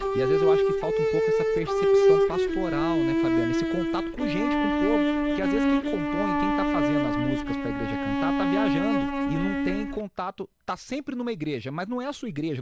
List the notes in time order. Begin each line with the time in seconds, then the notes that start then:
0.00 G4
0.81 A4
1.66 G4
2.31 F#4
2.48 E4
4.19 D4
5.41 C#4
5.83 D4
7.45 C#4